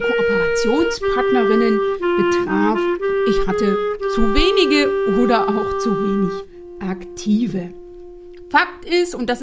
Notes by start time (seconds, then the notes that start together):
0.00 A#4
1.01 G4
1.99 F4
2.45 D#4
2.72 F4
2.99 G4
3.47 G#4
3.99 G4
6.44 F4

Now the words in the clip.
Kooperationspartnerinnen betraf. Ich hatte zu wenige oder auch zu wenig aktive. Fakt ist, und das